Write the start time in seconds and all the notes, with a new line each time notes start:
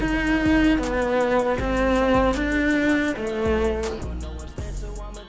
0.00 D#4
0.78 B3
1.59 C4
2.35 D4
3.16 A3